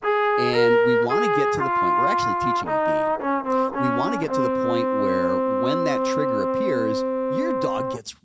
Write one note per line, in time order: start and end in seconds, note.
0.03 0.53 G#4
0.53 1.06 A#4
1.09 1.59 G#4
1.59 2.65 F4
2.66 3.19 D#4
3.20 3.44 C#4
3.44 3.71 C4
3.73 4.26 C#4
4.27 7.98 C4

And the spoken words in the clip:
And we want to get to the point, we're actually teaching a game. We want to get to the point where when that trigger appears, your dog gets